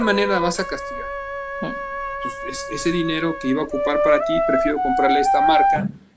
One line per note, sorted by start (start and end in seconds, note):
0.00 0.52 B4
0.56 3.69 C#5
3.70 4.19 D5
4.19 4.71 E5
4.74 5.24 F#5
5.24 5.76 G5